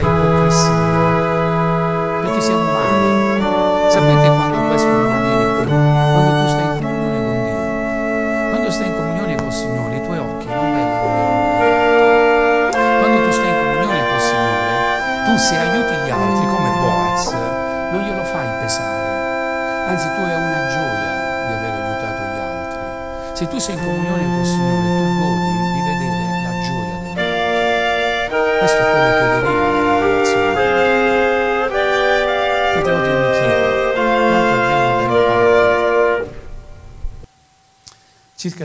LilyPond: <<
  \new Staff \with { instrumentName = "violin" } { \time 4/4 \tempo 4 = 53 b'2 cis''4 d''4 | e''4 fis''4 e''2~ | e''4~ e''16 f''2~ f''8.~ | f''16 g''2 a''4 g''8.~ |
g''1~ | g''4 a''2. | f''4 g''4 f''2 | g''8 f''8 dis''4 f''4 d''4 | }
  \new Staff \with { instrumentName = "clarinet" } { \time 4/4 gis'2 a'2~ | a'1~ | a'2~ a'16 ais'4 c''8.~ | c''16 d''4 c''2~ c''8.~ |
c''1~ | c''1 | d''4 ais'2 c''4 | d''4 c''2 ais'4 | }
  \new Staff \with { instrumentName = "trombone" } { \time 4/4 e'2. d'4~ | d'8 cis'8 d'4 cis'2~ | cis'4~ cis'16 d'2 f'8.~ | f'4~ f'16 e'4 f'4 e'8.~ |
e'1~ | e'4 f'2.~ | f'4 dis'4 f'8 g'8 gis'4 | g'2 f'2 | }
  \new Staff \with { instrumentName = "double bass" } { \time 4/4 e2 a8 g8 fis8 d8 | a4 d4 a2~ | a4~ a16 d'8 c'8 ais4 a8.~ | a16 ais4 c'8 ais8 g8 f8 c'8.~ |
c'1~ | c'4 f2. | ais4 dis'4 d'4 c'4 | b4 c'8 ais8 a4 ais4 | }
>>